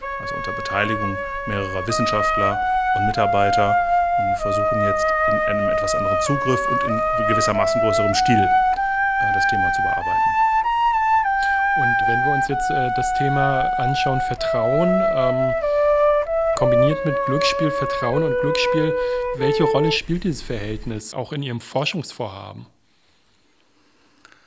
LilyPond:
\new Staff \with { instrumentName = "flute" } { \time 4/4 \tempo 4 = 96 cis''2. dis''4 | fis''4 f''2 dis''4~ | dis''2 cis''4 dis''4 | e''4 fis''4 g''2 |
a''4 ais''8 a''8 g''2 | fis''2. e''4~ | e''4 d''4 e''8 d''8 cis''4~ | cis''4 b'2 a'4 | }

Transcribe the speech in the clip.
also unter Beteiligung mehrerer Wissenschaftler und Mitarbeiter und versuchen jetzt in einem etwas anderen Zugriff und in gewissermaßen größerem Stil äh, das Thema zu bearbeiten. Und wenn wir uns jetzt äh, das Thema anschauen, Vertrauen, ähm, kombiniert mit Glücksspiel, Vertrauen und Glücksspiel, welche Rolle spielt dieses Verhältnis auch in Ihrem Forschungsvorhaben?